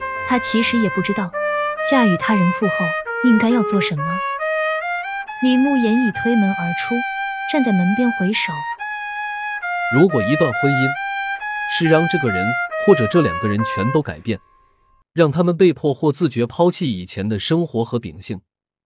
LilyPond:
\new Staff \with { instrumentName = "trumpet" } { \time 4/4 \tempo 4 = 137 c''2. d''4 | dis''4 c''4 dis''4 ais'4 | gis'4 cis''4 dis''4 f''8 g''8 | gis''2 g''2~ |
g''2. ais''4 | gis''2 f''4 dis''4 | f''4 g''4 gis''4 g''4 | f''4 dis''4 cis''4 c''4 | }